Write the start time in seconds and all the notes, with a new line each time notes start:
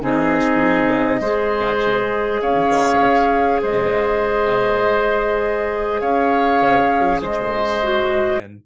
0.00 C4 D#4 G#4 D#5
1.20 G#3 G#4 C5
2.41 C#4 C#5 F5
3.61 G#3 C5 D#5
6.00 C#4 C#5 F5
7.21 G#3 C5 D#5
7.82 F#4